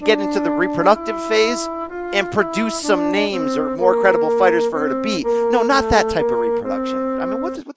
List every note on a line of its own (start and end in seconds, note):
0.00 0.94 D4
0.94 1.89 E4
1.89 2.35 F4
2.35 2.82 E4
2.82 3.30 D4
3.31 3.78 C4
3.78 4.71 A#3
4.71 5.19 C4
5.23 5.71 A#3
5.71 6.16 A3
6.16 6.62 A#3
6.62 7.57 C4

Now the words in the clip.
get into the reproductive phase and produce some names or more credible fighters for her to beat. No, not that type of reproduction. I mean, what, what